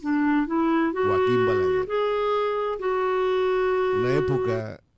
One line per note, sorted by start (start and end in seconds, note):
0.00 0.46 D4
0.46 0.92 E4
0.92 1.85 F#4
1.86 2.78 G#4
2.79 4.60 F#4